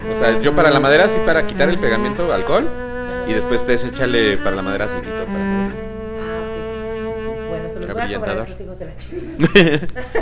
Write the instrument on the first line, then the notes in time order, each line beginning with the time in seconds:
cello
0.02 A3
0.43 D3
0.86 A3
1.33 G#3
1.54 F#3
1.76 G#3
2.15 A#3
2.61 B3
3.93 C#4
4.38 D4
4.57 C#4
4.81 B3
5.04 A3
5.27 G3
5.71 A3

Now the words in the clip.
O sea, yo para la madera sí para quitar el pegamento, alcohol. Ajá. Y después te echarle para la madera aceitito para madrilla. Ah, ok. Bueno, se los voy a cobrar a estos hijos de la chica.